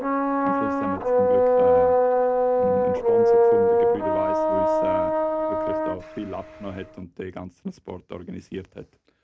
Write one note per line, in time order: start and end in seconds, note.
0.00 1.00 C#4
1.01 3.00 B3
3.00 3.99 A#3
3.99 5.99 D#4